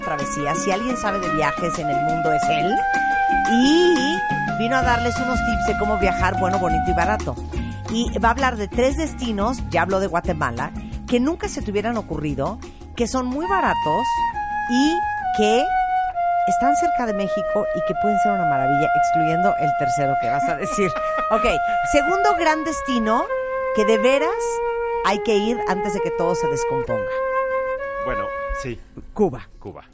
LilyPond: \new Staff \with { instrumentName = "flute" } { \time 4/4 \tempo 4 = 67 cis''4 dis''4 f''4 g''4 | gis''4 f''2 fis''4 | gis''1~ | gis''2. ais''4 |
gis''4 fis''4 f''4 dis''4 | f''2. dis''4 | f''4 cis''4 c''4 ais'4 | gis'4 ais'4 c''4 cis''4 | }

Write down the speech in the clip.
Travesía. Si alguien sabe de viajes en el mundo es él. Y vino a darles unos tips de cómo viajar bueno, bonito y barato. Y va a hablar de tres destinos, ya habló de Guatemala, que nunca se te hubieran ocurrido, que son muy baratos y que están cerca de México y que pueden ser una maravilla, excluyendo el tercero que vas a decir. ok, segundo gran destino que de veras hay que ir antes de que todo se descomponga. Bueno, sí, Cuba. Cuba.